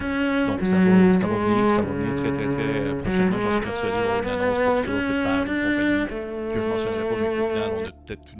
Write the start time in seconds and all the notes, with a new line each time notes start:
0.00 C#4
0.60 F#3
1.23 G#3
1.83 C#3
3.04 F#3
3.32 G#3
3.63 A#3
4.23 B3
4.86 C#4
5.46 D4
6.09 A3